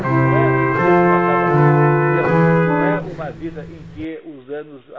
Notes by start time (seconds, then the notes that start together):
0.00 C3 E4 G4 C5
0.77 F3 F4 A4
1.48 D3
1.55 B4
2.26 E3 E4 G#4
2.64 D4